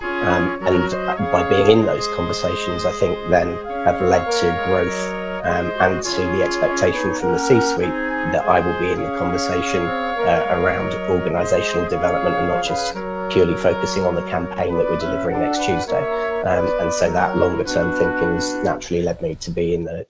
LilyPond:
<<
  \new Staff \with { instrumentName = "flute" } { \time 4/4 \tempo 4 = 102 cis''4. dis''8 f''4 dis''4~ | dis''2~ dis''16 f''4.~ f''16~ | f''16 dis''2 cis''4.~ cis''16~ | cis''16 fis''4 gis''2 f''8.~ |
f''2~ f''16 dis''4.~ dis''16~ | dis''16 f''4.~ f''16 cis''2~ | cis''4 d''8 e''8 fis''4 e''4 | d''4 cis''4 b'2 | }
  \new Staff \with { instrumentName = "oboe" } { \time 4/4 gis'4 ais'8 c''8 cis''4 c''4~ | c''2~ c''16 cis''4.~ cis''16~ | cis''4~ cis''16 c''4 gis'4.~ gis'16~ | gis'16 ais'4 gis'4 c''4 cis''8.~ |
cis''2.~ cis''16 c''8.~ | c''16 cis''4~ cis''16 b'8 ais'2~ | ais'4 b'4 a'8 b'8 cis''4 | b'4 ais'4 fis'2 | }
  \new Staff \with { instrumentName = "clarinet" } { \time 4/4 f'4 fis'4 gis'2~ | gis'2.~ gis'16 ais'8.~ | ais'4~ ais'16 gis'8 fis'8 f'4. dis'16~ | dis'16 cis'4 dis'4 gis'4.~ gis'16~ |
gis'4~ gis'16 ais'2 gis'8.~ | gis'2 fis'2~ | fis'1~ | fis'4. e'8 d'2 | }
  \new Staff \with { instrumentName = "bassoon" } { \time 4/4 cis'4 fis4 cis4 gis4~ | gis2~ gis16 cis'8 c'8 ais8 gis16~ | gis16 fis4 gis4 cis4 cis'8 b16~ | b16 ais4 c'4 gis4 cis'8.~ |
cis'8. c'8 ais8 gis8 fis4 gis8.~ | gis16 cis4 f16 cis8 fis2~ | fis4 b8 cis'8 d'4 ais4 | b4 fis4 b,2 | }
>>